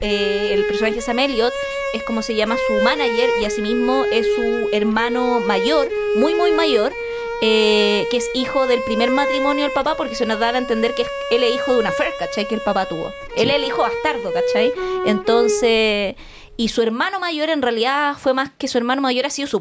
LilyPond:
\new Staff \with { instrumentName = "violin" } { \time 4/4 \tempo 4 = 122 gis'2 cis''2~ | cis''4 c''4 ais'4 gis'4~ | gis'2 ais'2 | gis'2 ais'2~ |
ais'4 c''2. | cis''1~ | cis''2. ais'4~ | ais'4 b'4 fis'4 gis'4 | }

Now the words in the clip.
eh, el personaje Sam Elliott, es como se llama su manager, y asimismo es su hermano mayor, muy, muy mayor, eh, que es hijo del primer matrimonio del papá, porque se nos dan a entender que él es hijo de una fer, ¿cachai? Que el papá tuvo. Él es el hijo bastardo, ¿cachai? Entonces, y su hermano mayor en realidad fue más que su hermano mayor ha sido su